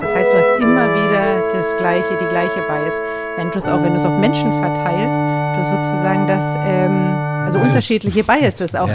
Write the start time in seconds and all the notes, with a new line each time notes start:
0.00 G#3 B3 B4 E5
0.59 E3 E4 G#4 D5
1.19 A3 A4 C#5
3.61 D3 D4 F#5
7.54 G5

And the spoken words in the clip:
Das heißt, du hast immer wieder das gleiche, die gleiche Bias. Wenn du es auch, wenn du es auf Menschen verteilst, du sozusagen das, ähm, also Bias. unterschiedliche Biases auch ja.